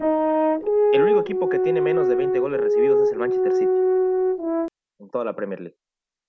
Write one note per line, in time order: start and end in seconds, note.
0.00 0.61 D#4
0.62 1.25 G#4
1.25 2.50 F#4
2.51 3.13 G#4
3.13 4.38 F#4
4.38 4.68 E4